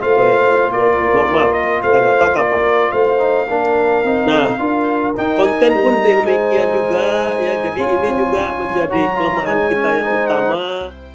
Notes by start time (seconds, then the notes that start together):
0.00 A3 F4 C5 F5
0.70 A#3 A#4 D5
1.53 D#5
1.82 A3 C5 F5
2.36 A#3 A#4 D5
2.91 A3 C5 F5
3.18 D#4
3.48 A#3 D4 A#4
4.04 C4 D#4
4.29 A4
4.58 D4 F4 A#4
5.16 D#4 G5
5.43 G#5
5.69 G3 A#5
6.22 G#3 C5 G#5
7.76 C#4 F4 C#5
8.07 C4
8.36 C#4
8.89 F#3 F#4 A#5
9.15 F4
9.44 G#3 D#4 G#5
9.73 C#4
10.01 D#4 C5
10.26 F#5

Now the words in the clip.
atau yang namanya new normal. Kita nggak tahu kapan. Nah, konten pun demikian juga ya. Jadi ini juga menjadi kelemahan kita yang utama